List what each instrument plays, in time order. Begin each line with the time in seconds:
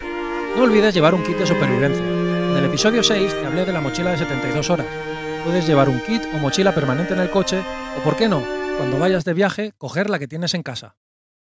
0.00 cello A#3, viola D4, violin F4 A#4
0.47 violin G4
0.91 cello G#3, viola D#4, violin G#4 C5
1.35 cello G3
1.84 cello F3, viola F4, violin D5
2.76 cello D#3, viola A#3, violin G4 D#5
3.24 viola D#4
3.46 violin G#4 F5
3.68 cello A#2, violin A#4
4.17 viola D4
4.61 cello D#3, viola D#4, violin G5
5.53 cello D#4
6.44 cello D4, viola A#4, violin D#5
7.38 cello C4, viola C5, violin A5
8.28 cello D4, viola F#4, violin D5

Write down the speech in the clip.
No olvides llevar un kit de supervivencia. En el episodio 6 te hablé de la mochila de 72 horas. Puedes llevar un kit o mochila permanente en el coche, o por qué no, cuando vayas de viaje, coger la que tienes en casa.